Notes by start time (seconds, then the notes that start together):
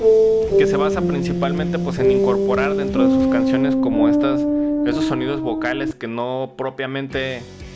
0.00 A3
0.50 G3
0.98 F3
1.97 G3
2.93 C4
3.92 D4
4.91 D#4